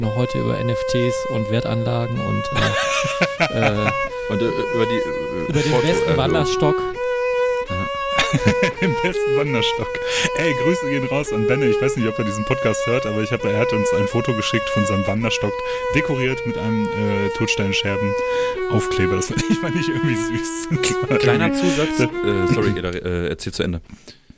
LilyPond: \new Staff \with { instrumentName = "violin" } { \time 4/4 \tempo 4 = 84 c''2. cis''4~ | cis''8. dis''8 cis''8 b'2 ais'16~ | ais'8. fis'4 b'4 cis''4 b'16~ | b'16 ais'8 gis'8 ais'8 b'2 gis'16~ |
gis'8. cis''2 b'4 cis''16~ | cis''4~ cis''16 b'4. ais'4~ ais'16~ | ais'4 b'4 fis'4 e'4~ | e'4 fis'8 gis'8 cis'8 dis'8 f'4 | }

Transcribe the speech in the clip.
noch heute über NFTs und Wertanlagen und, äh, äh, und äh, über die äh, über den besten Wanderstock. Im besten Wanderstock. Ey, Grüße gehen raus an Benne. Ich weiß nicht, ob er diesen Podcast hört, aber ich habe, er hat uns ein Foto geschickt von seinem Wanderstock, dekoriert mit einem äh, Totsteinscherben-Aufkleber. Das fand ich, fand ich irgendwie süß. Kleiner irgendwie, Zusatz. äh, sorry, äh, erzähl zu Ende.